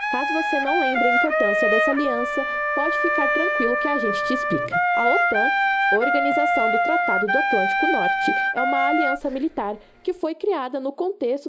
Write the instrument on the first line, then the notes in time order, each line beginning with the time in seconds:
trumpet
0.00 G#5
0.66 G5
0.94 F5
1.29 D#5
1.96 D5
4.71 F5
5.34 G5
6.00 F5
7.27 G5
8.55 F5